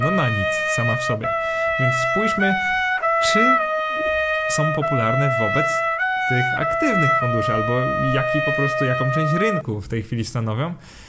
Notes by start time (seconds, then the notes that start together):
0.00 D#5
1.22 E5
2.39 F#5
3.01 E5
3.59 D#5
4.81 E5
5.98 F#5
6.61 E5
7.20 D#5